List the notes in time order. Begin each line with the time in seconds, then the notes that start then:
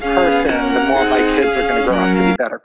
0.00 C#4 G#4 F5
0.22 B3
0.46 A#3 A#4 F#5
0.95 C4 D#4 G#4
1.41 C#4 F5
1.88 F#3 A#4 F#5
2.15 F5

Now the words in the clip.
person, the more my kids are going to grow up to be better